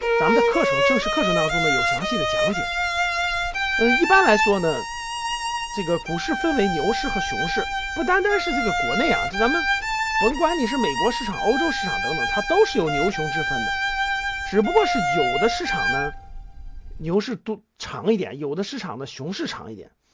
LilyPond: \new Staff \with { instrumentName = "violin" } { \time 4/4 \tempo 4 = 119 ais'4 cis''4 dis''4 f''4 | dis''4 f''2 g''4 | a''4 ais''2. | g''1~ |
g''8 f''2 g''4 a''8~ | a''8 ais''2 g''4.~ | g''4. f''8 g''2~ | g''4 f''2 g''4 | }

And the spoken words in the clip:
咱们的课程正式课程当中呢，有详细的讲解。嗯，一般来说呢，这个股市分为牛市和熊市，不单单是这个国内啊，就咱们。甭管你是美国市场、欧洲市场等等，它都是有牛熊之分的，只不过是有的市场呢牛市多长一点，有的市场呢熊市长一点